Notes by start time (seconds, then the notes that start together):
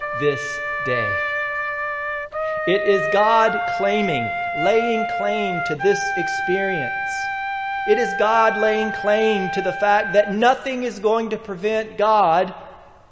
0.00 D5
2.31 D#5
3.45 F5
5.78 G5